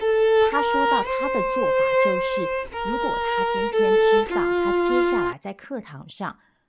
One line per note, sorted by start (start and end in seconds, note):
0.00 0.52 A4
0.52 1.05 A#4
1.05 2.65 C5
2.72 3.72 A#4
3.72 4.26 A4
4.30 5.33 F4